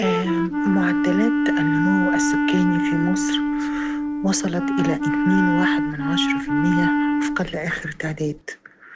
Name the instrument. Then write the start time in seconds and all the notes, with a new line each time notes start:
clarinet
0.00 A4
0.24 E4
0.49 D4
4.54 C#4
4.97 D4
5.96 C#4
6.44 D4